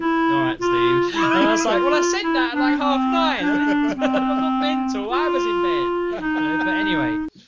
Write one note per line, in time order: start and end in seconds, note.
0.00 0.55 E4
0.59 1.11 F4
1.11 1.67 E4
1.68 2.20 F4
2.20 2.48 E4
2.51 2.78 D4
2.78 3.34 C4
3.39 3.94 D4
3.94 5.06 C4
5.09 6.18 F4
6.18 7.28 D#4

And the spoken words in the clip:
all right, Steve. And I was like, well, I sent that at like half nine. I didn't, I'm not mental. I was in bed. You know, but anyway,